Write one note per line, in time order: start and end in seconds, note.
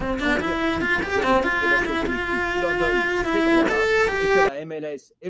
0.00 0.19 C4
0.19 0.40 D4
0.40 0.81 E4
0.81 1.01 F4
1.02 1.23 G4
1.23 1.43 C4
1.43 1.84 F4
1.85 2.05 E4
2.06 3.24 F4
3.24 3.65 E4
3.68 4.07 A4
4.07 4.48 G4